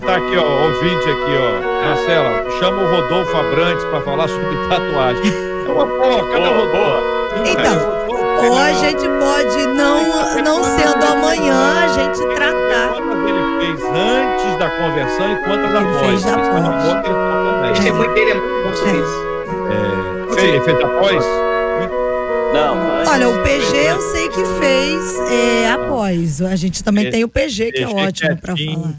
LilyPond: <<
  \new Staff \with { instrumentName = "flute" } { \time 4/4 \tempo 4 = 74 dis''4. e''8 fis''8 e''8 dis''4 | cis''2. dis''4~ | dis''4 e''4 fis''4 dis''4 | gis''4 fis''4 e''4 dis''4 |
cis''4 fis''4 gis''2 | fis''8 e''8 dis''8 e''8 dis''8 cis''4.~ | cis''4 dis''4 e''4 dis''4 | e''8 dis''8 cis''2 dis''4 | }
  \new Staff \with { instrumentName = "oboe" } { \time 4/4 b'2 cis''4 b'4~ | b'4 ais'2 b'4~ | b'2 cis''8 ais'8 b'4~ | b'4 cis''4 ais'4 b'4 |
ais'4 b'2 e''8 dis''8 | cis''8 b'8 ais'4 b'2 | ais'4 b'4 cis''4 b'4~ | b'2 ais'4 b'4 | }
  \new Staff \with { instrumentName = "clarinet" } { \time 4/4 fis'1 | gis'4 fis'2.~ | fis'4 gis'4 fis'2 | e'8 dis'8 cis'4 fis'2 |
e'4 fis'4 e'8 fis'8 gis'4 | cis'4 fis'2 gis'4 | fis'1 | e'8 fis'8 gis'4 fis'2 | }
  \new Staff \with { instrumentName = "bassoon" } { \time 4/4 b,4 b4 ais4 b4 | e4 fis2 b4 | ais4 gis4 ais8 fis8 cis'8 b8 | e'4 ais4 fis4 b4 |
cis'4 dis'4 e'8 dis'8 cis'8 b8 | ais8 gis8 fis4 b4 e4 | fis4 b4 ais4 b8 ais8 | gis8 fis8 e4 fis4 b,4 | }
>>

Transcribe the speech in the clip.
Tá aqui, ó, ouvinte aqui, ó. Marcela, chama o Rodolfo Abrantes para falar sobre tatuagem. É uma boa, cadê o Boa, Rodolfo? boa. Então, o Rodolfo? Ou a gente pode, não, não sendo fez amanhã, antes. a gente tratar. quantas ele fez antes da conversão e quantas E que ele após. fez Isso é uma após. boa questão O também. testemunho dele é muito bom sobre É. isso. É, fez, ele fez após? Não, antes. Olha, o PG eu sei que fez é, após. A gente também Esse tem o PG, que é ótimo para falar.